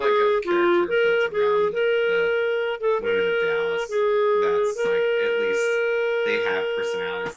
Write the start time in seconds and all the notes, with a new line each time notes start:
0.00 G#4
0.44 F4
0.87 A#4
1.31 G#4
1.72 A#4
2.80 A4
3.02 A#4
3.88 G#4
4.75 A#4